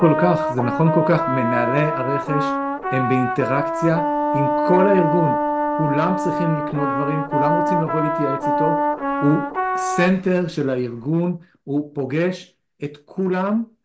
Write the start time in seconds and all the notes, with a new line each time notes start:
0.00 D#4
0.61 C#4
0.84 D#4
1.16 E4
2.25 C#4
2.83 F#4
3.38 E4
3.93 D4
6.74 C#4
7.29 D4
7.87 E4
8.41 D4
8.98 C#4
9.55 F#4